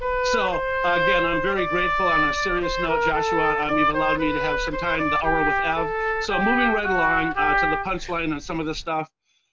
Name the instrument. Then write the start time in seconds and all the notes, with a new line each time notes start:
oboe
0.00 B4
0.51 C5
1.56 D5
2.61 C5
2.88 A#4
3.13 A4
3.67 D5
3.94 C5
4.18 B4
4.72 C5
4.98 D5
5.23 G4
5.75 A4
6.28 G4
6.83 F#4
7.34 G4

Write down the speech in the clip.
So again, I'm very grateful. On a serious note, Joshua, um, you've allowed me to have some time, the hour with Ev. So moving right along uh, to the punchline on some of this stuff.